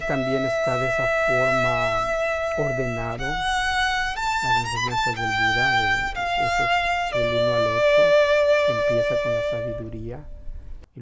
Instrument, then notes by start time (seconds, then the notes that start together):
violin
0.00 E5
3.18 F#5
4.16 A5
4.65 A#5
4.76 B5
4.90 A5
5.15 G5
6.14 F5
7.12 D5